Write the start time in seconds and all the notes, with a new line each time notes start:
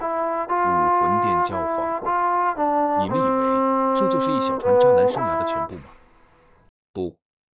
0.00 E4
0.48 F4
1.50 E4
2.05 F4
2.56 D4
3.09 C4
4.61 B3
5.17 E4